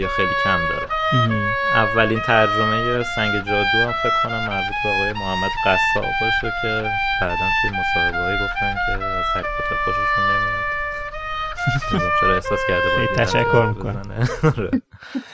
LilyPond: \new Staff \with { instrumentName = "oboe" } { \time 4/4 \tempo 4 = 140 cis''2 dis''4 cis''4~ | cis''4 dis''2 f''4 | g''4 e''4 f''8 g''8 gis''4 | ais''4 a''4 g''4 f''4 |
g''4 a''4 g''4 f''4 | g''8 f''8 e''4 d''2~ | d''2 dis''4 f''8 dis''8 | d''4 c''2 ais'4 | }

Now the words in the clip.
یا خیلی کم داره. اولین ترجمه سنگ جادو هم فکر کنم مربوط به آقای محمد قصاب باشه که بعدا توی مصاحبه گفتن که از هری پاتر خوششون نمیاد. نمی‌دونم چرا احساس کرده باید تشکر می‌کنه